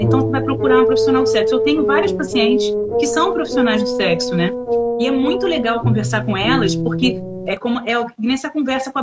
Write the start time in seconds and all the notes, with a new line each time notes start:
0.00 A2
0.58 A3
1.75 G#3
2.05 F#3
2.30 G#3
2.90 A#3
3.51 B3
4.66 A#3
5.21 B3
5.83 B2
6.43 E3
7.01 F#3